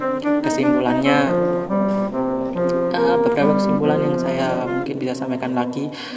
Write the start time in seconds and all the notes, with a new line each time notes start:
0.00 C4
0.23 D4
0.42 D#4
0.61 D4
0.86 D#4
1.04 C4
1.26 F3
1.68 G3
2.10 C3
2.54 F3
2.95 A#3
3.39 G3
3.81 F3
4.64 F4